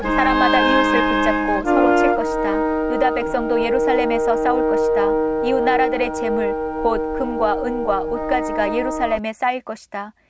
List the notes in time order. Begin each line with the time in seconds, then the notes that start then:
0.00 G#3 D#4 C5 G#5
1.63 D4 F4 A#4 F5
2.16 D#4 G5
3.26 D#3
8.12 D#4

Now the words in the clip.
사람마다 이웃을 붙잡고 서로 칠 것이다. 유다 백성도 예루살렘에서 싸울 것이다. 이웃 나라들의 재물, 곧 금과 은과 옷가지가 예루살렘에 쌓일 것이다.